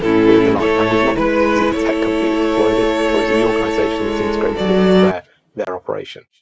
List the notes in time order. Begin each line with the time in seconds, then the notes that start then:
0.00 A2 C#4 E4 A4
0.58 A3 E4 A4 C#5
1.16 G#3 B4
1.71 A3 A4 C#5
3.98 G#3
4.56 F#3 F#4 D5